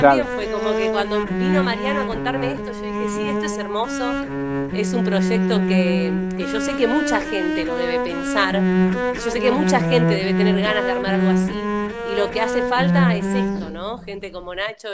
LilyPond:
\new Staff \with { instrumentName = "cello" } { \time 4/4 \tempo 4 = 141 cis'8 b8 a4. gis8 fis4 | gis4 cis4 gis2~ | gis4 cis'4 cis4 fis4~ | fis2. cis'4 |
d'4 dis'4 b4 cis'4 | fis4 b8 ais8 gis8 fis8 e4 | fis4 b4 fis4 gis4 | ais4 b4 f4 g4 | }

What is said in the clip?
también fue como que cuando vino Mariano a contarme esto, yo dije, sí, esto es hermoso, es un proyecto que, que yo sé que mucha gente lo debe pensar, yo sé que mucha gente debe tener ganas de armar algo así, y lo que hace falta es esto, ¿no? Gente como Nacho